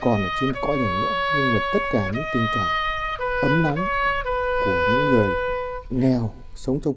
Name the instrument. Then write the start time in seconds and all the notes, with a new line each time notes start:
oboe
0.00 D#5
0.53 C#5
2.13 D#5
3.19 B4
3.75 C#5
4.24 B4